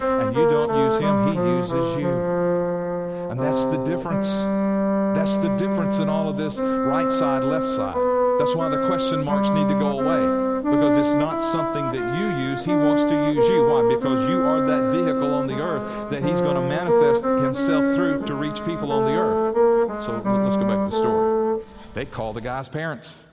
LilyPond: \new Staff \with { instrumentName = "bassoon" } { \time 4/4 \tempo 4 = 89 c'8 ais8 a8 g8 f8 e8 f4~ | f4 c4 g2~ | g4.~ g16 c'2 b16~ | b8. c'4 g4 c'4 d'16~ |
d'8. e'4 f'4 d'4 ais16~ | ais8. c'2~ c'16 gis4 | f4 ais8 c'8 cis'4 gis4 | a4 ais8 gis8 g4 a4 | }